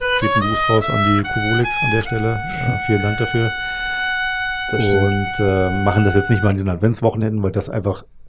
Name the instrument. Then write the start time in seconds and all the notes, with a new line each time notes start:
oboe
0.00 B4
0.21 C#5
0.40 D#5
0.81 E5
1.24 F#5
1.63 G#5
2.05 F#5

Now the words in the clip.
geht ein Gruß raus an die Kuvolix an der Stelle. Äh, vielen Dank dafür. Das. Und äh, machen das jetzt nicht mal an diesen Adventswochenenden, weil das einfach